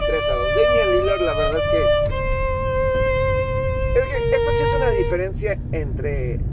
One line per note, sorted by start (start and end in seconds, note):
0.00 1.03 D5
1.03 1.55 D#5
1.55 2.07 D5
2.10 4.12 C5
4.12 5.16 A#4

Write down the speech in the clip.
3 a 2. Damian Lillard, la verdad es que. Es que esta sí es una diferencia entre